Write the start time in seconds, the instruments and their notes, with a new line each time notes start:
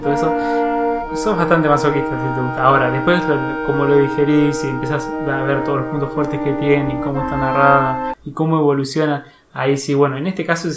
0.00 bassoon A#3, clarinet D4, oboe A#4, flute F5
1.02 bassoon D#3, clarinet D#4, flute G5
5.10 bassoon D#4
6.13 bassoon D4
7.11 bassoon C4, oboe C5, flute A5